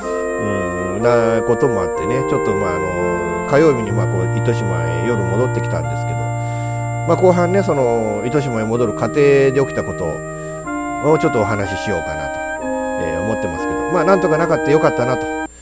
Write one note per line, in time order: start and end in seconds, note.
0.00 0.98 A3
0.00 0.97 C4
0.00 1.94 F4
0.00 0.99 D#5
0.98 1.95 A#3
0.98 2.93 A#3
0.98 1.95 D5
1.94 2.89 D#3
1.94 2.91 G4
1.94 3.86 C5
2.89 3.85 F3
2.89 3.90 A3
2.89 5.79 F4
3.86 7.75 A#2
3.86 8.72 D4
3.86 5.79 A#4
5.79 12.57 A#4
5.79 8.73 F5
7.77 8.71 A#3
8.71 10.64 D#3
8.71 10.64 G4
8.71 10.66 D#5
10.64 11.60 D4
10.64 11.60 F4
10.64 11.62 F5
11.60 12.57 C#4
11.60 13.55 D#4
11.60 12.59 G5
12.58 13.57 C4
12.58 13.55 C5
12.58 14.53 G#5
13.55 14.53 D4
13.55 14.52 F4
13.55 15.46 A#4
14.52 15.46 D#4
14.52 15.46 G5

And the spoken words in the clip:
うん、なこともあってね、ちょっと、まあ、あの火曜日に、まあ、こう糸島へ夜戻ってきたんですけど、まあ、後半ね、その糸島へ戻る過程で起きたことをちょっとお話ししようかなと、え、思ってますけど、まあ、なんとかなかったよかったなと